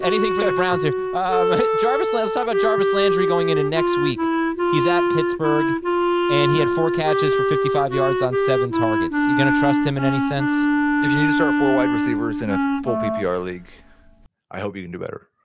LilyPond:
\new Staff \with { instrumentName = "clarinet" } { \time 4/4 \tempo 4 = 145 fis'2. a'4~ | a'2 g'2~ | g'4 f'4 e'4 f'4~ | f'4 e'4 f'2~ |
f'4 g'2 fis'4 | g'4 e'4 d'2 | cis'4 d'2.~ | d'2 cis'4 a4 | }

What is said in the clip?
Anything for the Browns here? Um, Jarvis, let's talk about Jarvis Landry going into next week. He's at Pittsburgh, and he had four catches for 55 yards on seven targets. You going to trust him in any sense? If you need to start four wide receivers in a full PPR league, I hope you can do better.